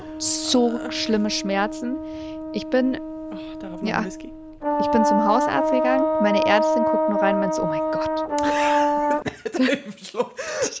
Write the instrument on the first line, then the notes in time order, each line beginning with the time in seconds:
trombone
0.00 D#4
4.61 D4
5.53 D#4
8.29 D4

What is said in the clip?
so schlimme Schmerzen. Ich bin. Oh, darauf noch ja, Whisky? Ich bin zum Hausarzt gegangen. Meine Ärztin guckt nur rein und meint so, oh mein Gott.